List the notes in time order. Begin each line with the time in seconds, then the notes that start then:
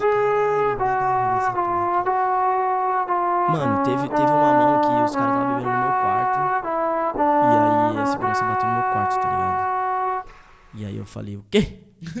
0.00 G#4
0.79 F#4
1.54 F4
2.05 F#4
3.07 F4
3.58 C#4
4.11 D4
5.11 C#4
5.64 F#4
6.63 E4
7.17 D4
7.93 C#4
8.21 F#4